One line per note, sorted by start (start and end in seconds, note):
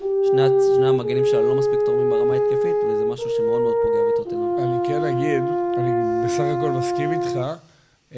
0.00 1.01 G4
1.01 3.16 G#4
3.18 4.25 A#4
4.25 7.47 F4